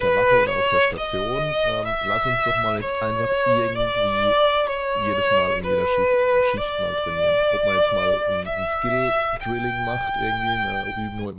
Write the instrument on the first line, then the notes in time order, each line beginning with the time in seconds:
violin
0.00 B4
0.46 C#5
0.97 D#5
1.85 E5
2.81 C#5
3.75 D5
4.67 C#5
5.63 B4
6.57 D5
8.45 E5
9.40 G5